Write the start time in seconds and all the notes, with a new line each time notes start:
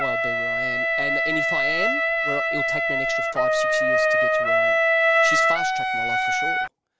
0.00 E5
3.35 D#5
4.44 E5
5.55 F#5